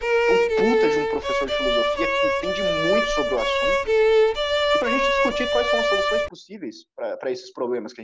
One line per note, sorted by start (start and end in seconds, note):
0.01 0.48 A#4
0.48 1.21 A4
1.22 1.46 C#5
1.48 1.95 D5
1.95 2.42 C#5
2.42 3.37 D5
3.37 3.85 C#5
3.86 4.34 A4
4.35 4.83 D5
4.84 5.30 C#5
5.30 6.27 D5